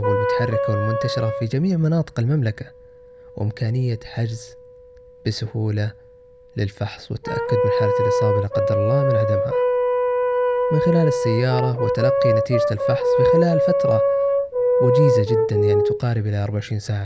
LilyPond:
\new Staff \with { instrumentName = "horn" } { \time 4/4 \tempo 4 = 120 b'4 cis''2 b'4~ | b'1~ | b'1~ | b'2~ b'8 ais'8 b'4~ |
b'4 cis''2 b'4~ | b'2. a'8 b'8 | cis''4 d''8 cis''8 b'4 cis''4~ | cis''4 b'4. a'8 gis'4 | }